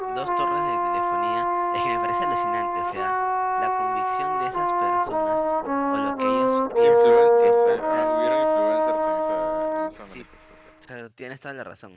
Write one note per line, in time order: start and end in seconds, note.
0.00 0.26 F#4
0.26 2.94 F4
2.95 4.53 F#4
4.53 5.06 F4
5.10 5.63 D#4
5.65 6.16 C#4
6.16 6.70 C4
6.71 7.78 A#3
7.78 9.93 D#4